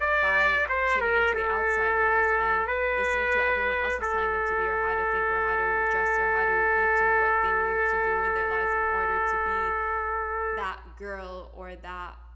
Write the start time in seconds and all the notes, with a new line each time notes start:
0.00 D5
0.68 C5
1.00 A#4
1.34 A4
2.67 B4
4.01 A4